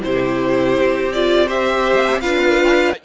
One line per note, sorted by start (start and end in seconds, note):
0.00 0.77 C3
0.00 1.10 E4
0.00 1.46 G4
0.00 1.12 C5
0.77 2.23 C4
1.12 1.47 F4
1.12 1.48 D5
1.46 2.20 G4
1.46 2.19 C5
1.46 2.20 E5
2.20 2.93 D4
2.20 2.93 F4
2.20 2.93 B4
2.20 2.93 F5